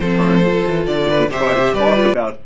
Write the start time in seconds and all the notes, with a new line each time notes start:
0.00 F3 C4 A4 C5
0.43 F4
0.67 E3
0.86 D3 D5
1.08 B4
1.29 C3 G4 C5 E5
1.73 G3 B4 D5
1.94 F4